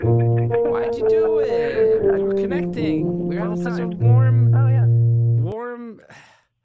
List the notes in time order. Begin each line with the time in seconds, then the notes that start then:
0.01 A#2
0.49 A#3
0.99 A3
1.48 A#3
1.74 A3
2.01 G3
2.49 F3
2.77 D#3
2.99 F3
3.99 A#2